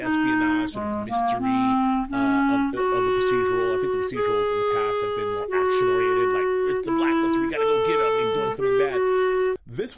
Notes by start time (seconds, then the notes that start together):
0.00 D#4
0.71 G#3
1.08 A#3
1.39 C4
2.08 C#4
2.73 F#4
4.13 G#4
5.48 F#4
6.83 E4
7.53 A4
8.58 G4
8.89 F#4